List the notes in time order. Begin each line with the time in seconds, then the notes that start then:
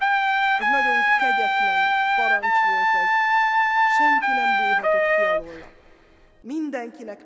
0.00 G5
0.60 G#5
1.19 G5
2.42 A5
4.21 G5
4.82 D#5